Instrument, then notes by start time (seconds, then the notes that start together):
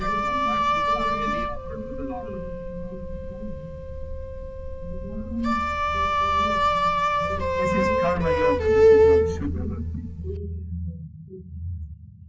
viola
0.00 D5
1.55 C5
5.44 D5
7.39 C5
8.20 B4
8.59 A4